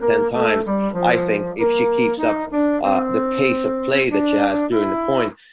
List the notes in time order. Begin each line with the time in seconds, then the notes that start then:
0.00 A#3
0.32 A3
0.65 G3
0.92 F3
1.58 A#3
2.17 D#4
2.51 D4
2.82 C4
4.10 D4
4.70 E4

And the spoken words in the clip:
ten times. I think if she keeps up uh, the pace of play that she has during the point,